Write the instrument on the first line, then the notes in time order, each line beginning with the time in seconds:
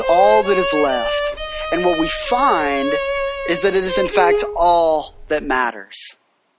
violin
0.00 C5
0.42 C#5
0.88 D5
1.36 D#5
2.24 C#5
3.86 C5
4.11 G#4